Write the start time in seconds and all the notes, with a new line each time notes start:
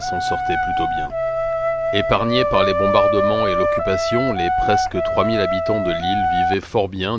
0.00 F#5
1.10 E5
2.17 D5
3.78 E5
4.34 F#5
4.93 E5
6.00 F#5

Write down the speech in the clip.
s'en sortait plutôt bien. Épargnés par les bombardements et l'occupation, les presque 3000 habitants de l'île vivaient fort bien